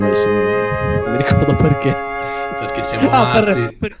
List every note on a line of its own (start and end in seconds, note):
0.00 1.04 G#3
0.00 3.70 G#4
0.00 1.00 C5
0.00 1.04 D#5
1.00 3.70 C#4
1.00 3.70 C#5
1.00 3.70 F5